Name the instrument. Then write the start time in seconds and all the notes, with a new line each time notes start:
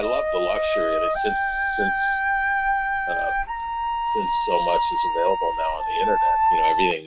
flute
0.00 D#5
1.14 G5
3.46 A#5
5.77 A5